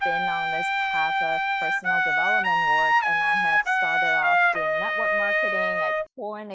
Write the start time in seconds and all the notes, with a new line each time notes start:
0.00 G5
1.83 F#5
2.44 A#5
3.02 G#5
3.65 F#5
4.23 F5
4.54 D#5